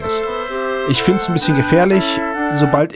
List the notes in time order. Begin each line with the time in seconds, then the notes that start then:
0.00 A3 A4 C5 E5
0.25 B3
0.48 C4 G4
0.91 E4 A4 F#5
1.20 A3
1.39 B3 D4 B4 G5
1.88 C#4 E4 A4 E5
2.33 D4 F#5
2.58 C#4